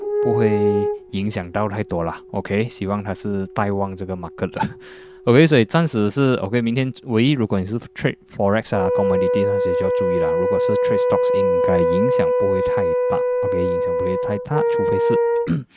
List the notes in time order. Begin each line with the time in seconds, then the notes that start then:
0.00 G#4
0.97 F#4
8.72 B4
14.51 A#4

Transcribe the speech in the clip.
不会影响到太多了，OK。希望它是带旺这个马克的。OK，所以暂时是 OK。明天唯一，如果你是 trade forex 啊、commodity 那些就要注意了。如果是 trade stocks，应该影响不会太大。OK，影响不会太大，除非是